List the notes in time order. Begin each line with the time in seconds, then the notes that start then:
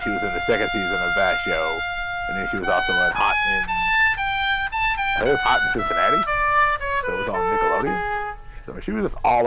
0.00 F5
2.62 F#5
3.14 G#5
3.67 A5
4.17 G5
4.71 A5
4.97 G5
5.25 F#5
5.77 E5
6.26 D5
6.80 C#5
7.02 B4
7.33 A4
7.84 G#4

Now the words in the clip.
She was in the second season of that show, and then she was also in Hot in, I think it was Hot in Cincinnati. That was on Nickelodeon. So she was just all